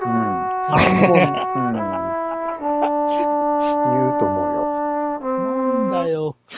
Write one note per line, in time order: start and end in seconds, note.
0.00 1.74 F#4
1.75 2.59 E4
2.59 5.20 D4
5.20 6.07 C4